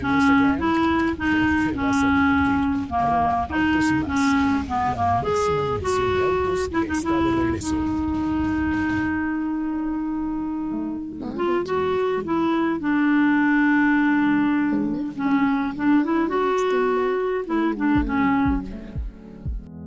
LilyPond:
\new Staff \with { instrumentName = "clarinet" } { \time 4/4 \tempo 4 = 103 cis'4 e'4 dis'4 cis'4~ | cis'4 ais4 dis'4 cis'4 | b8 ais8 gis'4 fis'4. e'16 dis'16 | e'4 dis'2.~ |
dis'2.~ dis'8 f'8 | fis'4 e'4 d'2~ | d'2 cis'4 d'8 e'8 | fis'2 e'8 d'8 cis'4 | }